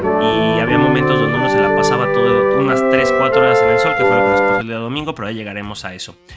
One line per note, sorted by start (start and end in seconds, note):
0.00 0.31 F#3
0.00 0.67 A3
0.00 0.35 D4
0.00 2.66 D5
0.31 0.64 E3
0.31 0.65 E4
0.65 1.33 D3
0.65 0.97 D4
0.65 1.31 F#4
0.97 1.30 C4
1.34 2.66 G3
1.34 2.00 D4
1.34 1.66 G4
1.66 1.99 A4
1.99 3.31 G4
1.99 2.65 B4
2.66 2.97 C4
2.66 3.97 C5
2.66 3.32 E5
2.97 3.29 B3
3.29 3.95 A3
3.29 3.97 A4
3.29 4.61 F5
3.97 4.61 G3
3.97 4.61 D4
3.97 4.61 B4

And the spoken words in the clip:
y había momentos donde uno se la pasaba todo, unas 3, 4 horas en el sol, que fue lo que nos pasó el día domingo, pero ahí llegaremos a eso.